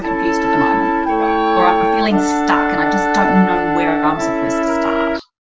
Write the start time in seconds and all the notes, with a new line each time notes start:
0.00 C#4 E4 A4 A5
1.05 A3 C#5 G5
2.07 D4 A4 F#5
4.15 C#4 E4 E5
4.66 A#4